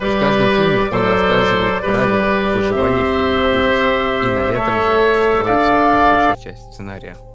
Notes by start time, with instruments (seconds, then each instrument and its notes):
0.00 bassoon G3, clarinet G4, oboe B4, flute D5
0.91 bassoon F#3, clarinet A4, oboe C5
1.82 bassoon G3, clarinet G4, oboe B4
2.71 bassoon C4, oboe C5, flute E5
4.53 bassoon A3, clarinet A4, oboe C#5
5.45 bassoon D4, oboe D5, flute F5